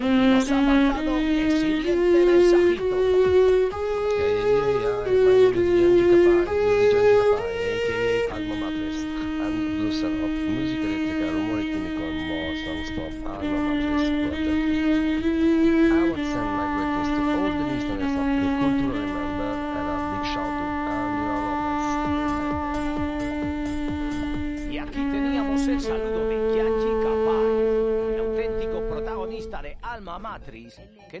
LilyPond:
\new Staff \with { instrumentName = "viola" } { \time 4/4 \tempo 4 = 65 c'8 cis'8 dis'4 f'4 fis'4 | gis'4. fis'8 f'4 gis'4 | ais'4 dis'2.~ | dis'2~ dis'8 d'4 dis'8~ |
dis'8 e'4 d'2 cis'8~ | cis'8 d'2.~ d'8~ | d'2. cis'4 | a1 | }